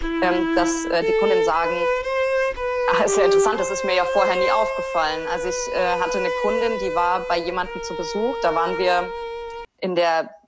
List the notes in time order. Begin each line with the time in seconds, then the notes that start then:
0.02 E4
1.00 A4
1.53 B4
2.03 C5
2.55 B4
3.05 G4
3.54 C5
5.06 B4
7.64 A#4